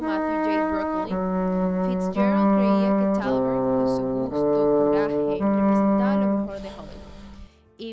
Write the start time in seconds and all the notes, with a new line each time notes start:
0.00 D#4
1.10 F#3
2.14 G3
3.21 C3
4.30 D3
5.39 G3